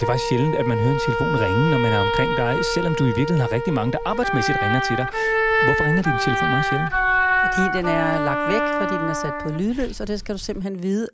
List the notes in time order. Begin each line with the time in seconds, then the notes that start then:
0.00 A#4
4.21 G4
5.12 A4
6.03 G4
6.90 F#4
7.82 D4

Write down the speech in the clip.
det er faktisk sjældent, at man hører en telefon ringe, når man er omkring dig, selvom du i virkeligheden har rigtig mange, der arbejdsmæssigt ringer til dig. Hvorfor ringer din telefon meget sjældent? Fordi den er lagt væk, fordi den er sat på lydløs, og det skal du simpelthen vide.